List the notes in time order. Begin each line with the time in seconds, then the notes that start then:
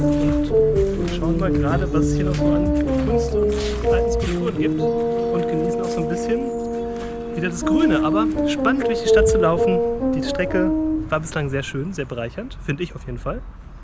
0.00 D4
0.50 A3
0.73 G3
0.98 F3
1.19 E3
1.44 D3
1.68 C#3
1.89 D3
2.37 D4
2.86 C4
3.09 A#3
3.31 G#3
3.83 A#3
4.27 F3
4.54 D#3
4.77 A#3
7.61 D#4
8.35 D4
8.56 C4
8.81 A#3
9.04 A3
9.56 A#3
10.00 C4
10.25 C#4
10.49 D#4